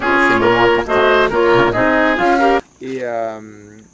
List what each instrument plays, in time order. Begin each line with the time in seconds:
0.00 bassoon C#4, clarinet F4, oboe G#4, flute C#5
0.40 bassoon A#3, oboe A#4
0.86 bassoon A3, clarinet F#4, oboe C5, flute D#5
1.29 bassoon A#3, clarinet F4, oboe A#4, flute C#5
1.72 bassoon C4, clarinet D#4, oboe G#4, flute D#5
2.16 bassoon C#4, clarinet F4, flute F5
2.38 clarinet G4, oboe A#4